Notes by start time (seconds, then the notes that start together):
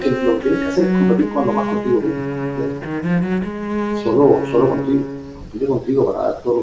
0.00 C4
0.42 C#4
0.79 F#3
1.20 G#3
2.00 C#3
2.84 D#3
3.03 F3
3.21 F#3
3.44 G#3
4.20 C#3